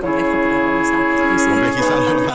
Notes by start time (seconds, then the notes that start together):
0.00 C#3 E4 G#4 C#5
1.17 C#4
1.74 B3 D#4